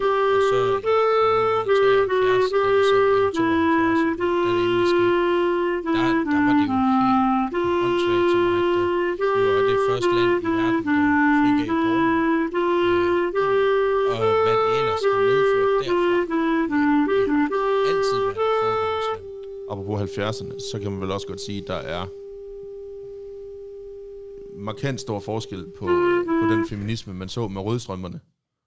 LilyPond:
\new Staff \with { instrumentName = "clarinet" } { \time 4/4 \tempo 4 = 72 g'4 a'4 g'8 fis'8 g'4 | e'4 f'2 e'8 d'8 | c'4 f'2 g'4 | f'8 e'8 d'4 e'4 f'4 |
g'4 a'4 g'4 f'8 e'8 | d'8 g'16 d'16 g'4 a'4 g'4~ | g'1~ | g'2. f'8 e'8 | }